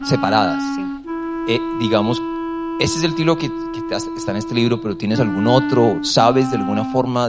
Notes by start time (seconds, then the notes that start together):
0.00 C#4
1.04 E4
5.10 D4
6.12 C4